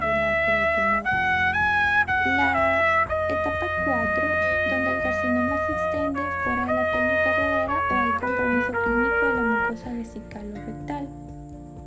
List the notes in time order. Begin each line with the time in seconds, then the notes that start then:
0.00 E5
1.04 F#5
1.53 G#5
2.07 F#5
2.54 E5
3.08 D#5
6.14 C#5
6.67 D#5
7.67 C#5
8.21 B4
8.73 A#4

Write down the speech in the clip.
renal por el tumor. La etapa 4, donde el carcinoma se extiende fuera de la pelvis verdadera o hay compromiso clínico de la mucosa vesical o rectal.